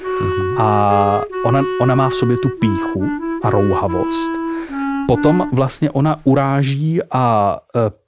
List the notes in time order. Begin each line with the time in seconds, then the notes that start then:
0.00 F#4
0.85 G#4
1.29 F#4
2.56 E4
2.97 D4
3.18 E4
3.39 F#4
3.84 E4
4.67 C#4
5.09 D4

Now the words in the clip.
mm-hmm. a ona, ona má v sobě tu píchu a rouhavost. Potom vlastně ona uráží a e,